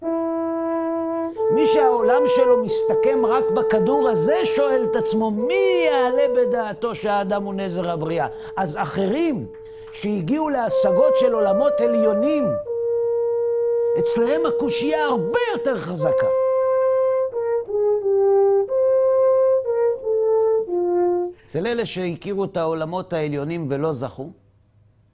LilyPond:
\new Staff \with { instrumentName = "horn" } { \time 4/4 \tempo 4 = 90 e'2 a'4 b'4 | a'1 | b'2 a'2~ | a'1 |
c''4 d''2 ais'4~ | ais'1 | c''2 ais'8 gis'8 g'4 | c''4. ais'8 a'4 f'4 | }